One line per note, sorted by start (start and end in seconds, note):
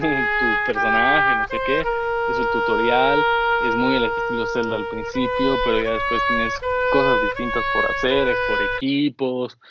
0.00 0.73 G#4
0.74 1.47 G4
1.50 1.84 C5
1.84 5.13 A#4
5.13 5.84 B4
5.84 6.58 C#5
6.62 7.35 B4
7.35 8.08 C#5
8.09 8.81 B4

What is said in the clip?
tu personaje, no sé qué, es el tutorial, es muy el estilo Zelda al principio, pero ya después tienes cosas distintas por hacer, es por equipos.